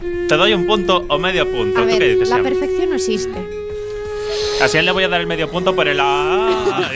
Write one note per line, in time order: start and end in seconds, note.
0.02 1.10 F4
1.10 3.31 F#4
3.31 5.54 G#4
5.56 6.67 F#4